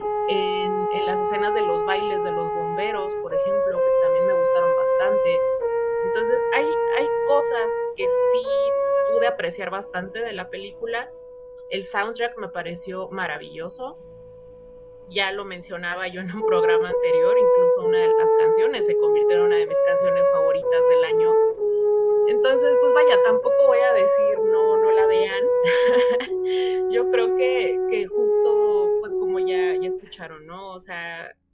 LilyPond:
\new Staff \with { instrumentName = "horn" } { \time 4/4 \tempo 4 = 64 gis'2.~ gis'8 cis''8 | c''2 ais'2~ | ais'8 b'8 cis''4 b'2~ | b'1~ |
b'4. a'8 b'4 a'4 | gis'4 cis''4 b'8 a'8 gis'4 | b'4 cis''4 a'4 b'4 | fis'2 gis'4 fis'4 | }